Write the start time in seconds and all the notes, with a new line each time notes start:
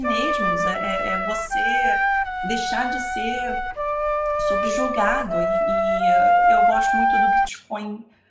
0.03 D5
0.73 E5
1.50 G5
2.24 F#5
3.75 D5
5.27 E5
5.98 F5
6.71 G5